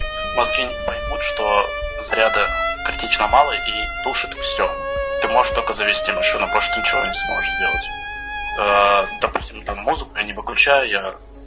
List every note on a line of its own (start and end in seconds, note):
0.00 0.68 D#5
0.68 2.08 D5
2.10 2.76 E5
2.76 4.33 F5
4.36 5.75 C#5
5.77 6.45 D#5
6.45 7.14 F5
7.14 7.82 G5
7.82 9.22 G#5